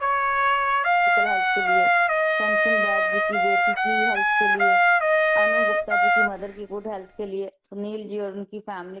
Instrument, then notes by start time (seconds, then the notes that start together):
trumpet
0.00 C#5
0.84 F5
1.25 F#5
1.67 F5
2.08 D#5
3.32 F5
3.76 F#5
4.15 G#5
4.58 F5
5.00 D#5
5.90 F5